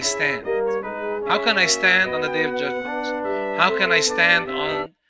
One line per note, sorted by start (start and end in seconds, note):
0.00 0.41 C#4
0.00 0.41 E4
0.00 0.41 G#4
0.00 0.41 E5
0.41 0.85 G3
0.41 0.82 A#3
0.41 0.81 A#4
0.41 0.64 D#5
0.66 0.82 C#5
0.81 1.23 G#3
0.81 1.21 D#4
0.81 1.62 G#4
0.81 1.23 B4
1.21 2.02 C#4
1.21 1.61 C#4
1.21 2.02 E5
1.61 2.01 A#3
1.61 2.85 F#4
2.02 2.84 B3
2.02 3.23 B3
2.02 2.23 D#5
2.25 2.44 G5
2.44 3.23 F#5
2.86 3.67 D4
2.86 3.66 B4
3.23 3.63 G3
3.23 4.05 E5
3.66 4.04 A3
3.66 4.07 C4
3.66 4.27 A4
4.04 4.45 B3
4.04 4.47 D4
4.04 4.46 D5
4.28 4.86 G4
4.46 4.66 C4
4.46 4.68 C4
4.46 4.86 E5
4.67 4.86 B3
4.67 4.86 D4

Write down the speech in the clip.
stand? How can I stand on the day of judgment? How can I stand on